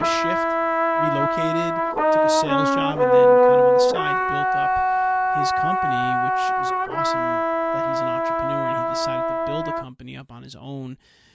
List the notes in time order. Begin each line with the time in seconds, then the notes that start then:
0.00 E4
1.98 D#4
2.46 C#4
2.96 B3
3.95 F#4
6.91 E4